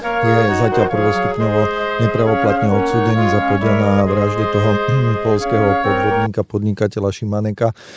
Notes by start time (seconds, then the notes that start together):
0.00 A#3 A#4 C#5 F5
0.22 G#4
0.46 D#4 F#4 F#5
0.69 D#3 C5
0.88 F3 G#4 C#5 F5
1.13 F#3
1.37 G#3 C5 D#5
2.25 C#4 C#5 F5
2.48 C5
2.58 C#5
2.67 A#3 C#4 F#5
2.90 D#4
3.13 G#3 F4 F5
3.36 C#4
3.58 G3 A#4 E5
3.80 D#5
4.03 G#3 G#4 C5
5.39 C#4 C#5 F5
5.82 C4 A#4 G5
6.09 A#3